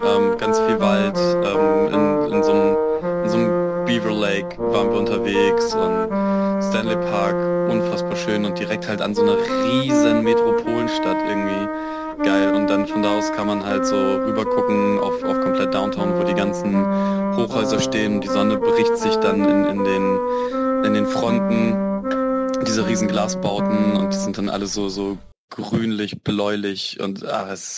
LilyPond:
\new Staff \with { instrumentName = "bassoon" } { \time 4/4 \tempo 4 = 79 ais8 a8 g8 f8 dis8 d8 dis4 | f2 ais,4 ais8 a8 | g4 f2. | ais8 c'8 d'8 ais8 dis'2 |
d'4 dis'4 c'4 b4 | c'4 f4 g4 c4 | c'8 ais8 a8 d'8 b4 c'4 | g4 c'4 fis4 g4 | }